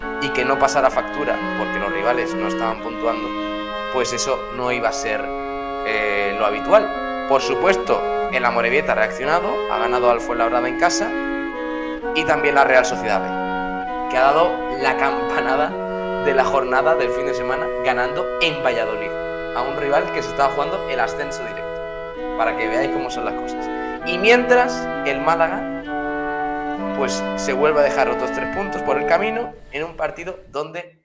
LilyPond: <<
  \new Staff \with { instrumentName = "flute" } { \time 4/4 \tempo 4 = 65 cis''4 c''4 cis''4 dis''4~ | dis''4 f''2. | fis''8 f''8 dis''2 cis''4~ | cis''4 fis''2.~ |
fis''4 e''4 dis''2 | e''1 | fis''2 e''2 | fis''4 e''2 fis''4 | }
  \new Staff \with { instrumentName = "oboe" } { \time 4/4 fis'4 gis'4. ais'8 c''4~ | c''4 cis''2.~ | cis''2 c''4 gis'4~ | gis'4 fis'4 ais'4 b'4 |
cis''4 ais'4 b'2~ | b'1~ | b'4. a'8 g'2 | fis'4 b'4 a'2 | }
  \new Staff \with { instrumentName = "viola" } { \time 4/4 cis'4 dis'4 e'4 dis'4 | gis'1 | fis'8 gis'8 ais'4 gis'8 fis'8 e'4~ | e'8 dis'8 cis'2 dis'4 |
cis'4 fis'2. | gis'1 | dis'8 e'8 dis'4 b4 cis'4 | d'2 cis'4 a4 | }
  \new Staff \with { instrumentName = "bassoon" } { \time 4/4 a4 gis8 fis8 e8 fis8 gis4~ | gis4 cis2 cis'8 c'8 | ais8 gis8 fis4 gis4 cis4 | cis'8 b8 ais4 fis4 b4 |
ais4 fis4 b2 | e1 | b4 b,4 e2 | d4 g4 a4 d4 | }
>>